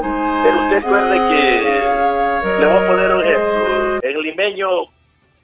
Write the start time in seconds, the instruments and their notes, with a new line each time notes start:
0.00 bassoon G#3, clarinet D#4, oboe C5, flute G#5
0.80 bassoon C4, clarinet G#4, oboe D#5, flute F#5
1.59 bassoon C#4, oboe C#5, flute F5
2.41 bassoon F#3, clarinet A#4, flute D#5
3.20 bassoon G#3, clarinet G#4, oboe C5
3.62 clarinet F#4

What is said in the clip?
pero usted recuerde que, le voy a poner un ejemplo, en Limeño,